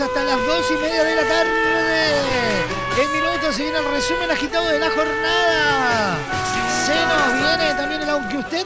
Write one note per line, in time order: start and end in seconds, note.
0.00 0.89 B4
0.89 2.23 A4
2.23 2.67 B4
2.67 3.57 C#5
3.59 4.48 B4
4.50 6.26 A4
6.26 8.49 F#4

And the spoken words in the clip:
hasta las dos y media de la tarde. En minutos se viene el resumen agitado de la jornada. Se nos viene también el aunque usted